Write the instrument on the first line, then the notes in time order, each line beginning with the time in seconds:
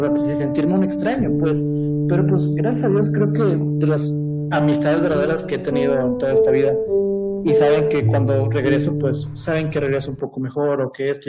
tuba
0.00 D4
1.18 D3
4.51 D4
5.12 F#3
5.70 B3
6.29 A3
6.87 G3
7.46 A3
8.00 A2
8.61 D3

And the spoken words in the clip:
O sea, pues, sin sentirme un extraño, pues, pero pues, gracias a Dios, creo que de las amistades verdaderas que he tenido en toda esta vida, y saben que cuando regreso, pues, saben que regreso un poco mejor, o que esto